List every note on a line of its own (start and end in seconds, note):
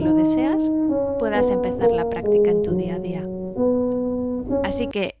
0.00 0.88 D#4
0.88 1.33 C#4
1.34 1.78 B3
1.79 2.22 A#3
2.22 2.67 G#3
2.69 3.55 F#3
3.55 4.45 B3
4.49 4.91 C#4